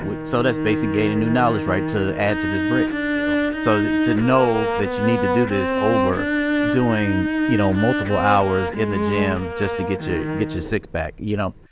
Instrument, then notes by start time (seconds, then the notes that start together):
cello
0.00 D#3
2.26 D#4
2.91 D4
3.52 D#4
4.20 A#3
4.83 B3
5.49 C4
6.16 D4
6.77 D#4
7.74 D4
8.09 C4
8.40 A#3
8.73 G#3
9.37 A#3
9.99 D#3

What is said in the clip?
So that's basically gaining new knowledge, right, to add to this brick. Yeah. So to know that you need to do this over doing, you know, multiple hours in the gym just to get your get your six pack, you know.